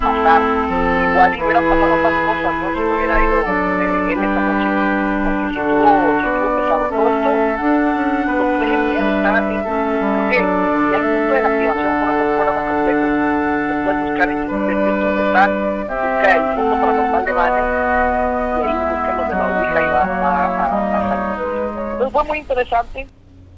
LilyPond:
<<
  \new Staff \with { instrumentName = "flute" } { \time 4/4 \tempo 4 = 87 a'2 b'2 | c''4 d''4 b'2 | a'4 d''4 e''4 fis''4~ | fis''4 e''2 d''4 |
e''4 fis''2.~ | fis''4 d''2 e''4 | fis''4 dis''2 e''4 | dis''4 cis''4 dis''8 cis''8 b'8 cis''8 | }
  \new Staff \with { instrumentName = "oboe" } { \time 4/4 e'4 a'4 gis'2 | a'2 g'2 | fis'2 a'2 | b'2 a'2~ |
a'1~ | a'4 b'2 g'4 | a'4 fis'2 e'4 | fis'4. e'8 dis'2 | }
  \new Staff \with { instrumentName = "clarinet" } { \time 4/4 c'2 e'2~ | e'4 d'2.~ | d'2 cis'4 d'4~ | d'2 cis'4 d'4~ |
d'8 cis'8 d'2.~ | d'2. c'4~ | c'4 b2.~ | b4 ais2 gis4 | }
  \new Staff \with { instrumentName = "bassoon" } { \time 4/4 a4 f4 e2 | a4 fis4 g2 | d4 b4 a4 d'8 cis'8 | b8 a8 g4 a8 g8 fis8 d8 |
a4 d2.~ | d4 g2 c'4 | a4 b2 gis4 | fis8 e8 fis4 g4 gis4 | }
>>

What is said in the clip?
pasar igual y hubieran pasado más cosas, ¿no? Si no hubiera ido eh, él esa noche, porque sí estuvo, sí estuvo pesado. Todo esto lo pueden ver, está en, creo que ya el punto de la activación fueron dos programas completos, los puedes buscar en, en YouTube, están, busca el mundo paranormal de Bane, y ahí busca los de la Ouija y va, va a, salir. Entonces fue muy interesante,